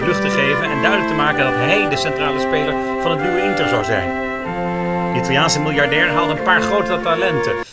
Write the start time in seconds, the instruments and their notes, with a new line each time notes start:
0.00 double bass G3, cello G4, flute B4, trumpet D5
0.32 cello F4
0.62 double bass A3, cello E4, flute A4, trumpet C5
1.26 double bass B3, cello D4, flute G4, trumpet D5
1.91 double bass C4, cello C4, trumpet E5
3.18 double bass B3, cello D4, trumpet F5
3.81 double bass C4, cello C4, trumpet E5
4.43 double bass F3, flute A4, trumpet F5
5.71 double bass A#3, cello D4, flute A#4
6.37 double bass A3, cello F4, flute C5
7.01 double bass A#3, flute A#4, trumpet C#5